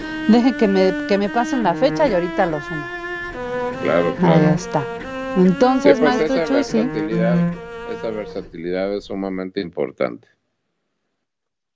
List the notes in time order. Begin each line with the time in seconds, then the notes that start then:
0.00 D#4
0.38 D4
1.25 D#4
1.64 D#3
2.10 E4
2.53 F4
3.33 B3
3.73 C4
4.17 F3
4.58 A#3
5.03 C4
5.47 C#4
5.89 A3
6.26 A#3
6.70 D#3
7.11 F3
7.53 A#3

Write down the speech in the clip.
Deje que me, que me pasen la fecha y ahorita lo sumo. Claro, claro. Ahí está. Entonces, pues maestro esa versatilidad, Esa versatilidad es sumamente importante.